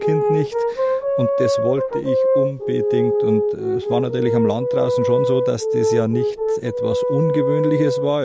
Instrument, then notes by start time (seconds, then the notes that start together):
horn
0.00 G#4
0.51 A#4
0.76 C5
1.00 C#5
1.76 C5
1.91 A#4
2.04 C5
2.59 G#4
3.57 F#4
3.81 G#4
4.08 A#4
4.56 B4
5.58 A4
6.09 G#4
6.37 A4
6.63 B4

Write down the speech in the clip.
Kind nicht. Und das wollte ich unbedingt. Und äh, es war natürlich am Land draußen schon so, dass das ja nicht etwas Ungewöhnliches war.